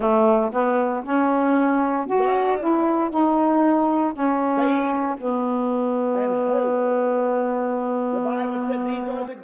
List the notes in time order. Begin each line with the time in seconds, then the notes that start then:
0.00 A3
0.51 B3
1.03 C#4
2.06 F#4
2.59 E4
3.10 D#4
4.13 C#4
5.17 B3